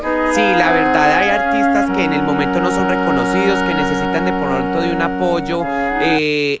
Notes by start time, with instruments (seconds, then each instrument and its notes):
0.00 bassoon B3, clarinet D#4, oboe G#4, flute D#5
0.33 flute F5
0.62 bassoon C4, flute F#5
1.23 clarinet C#4, bassoon C#4, flute F5
1.87 bassoon F#3, oboe A#4, flute F#5
5.58 bassoon C#3, oboe G#4, flute F5
5.87 clarinet D#4, flute F#5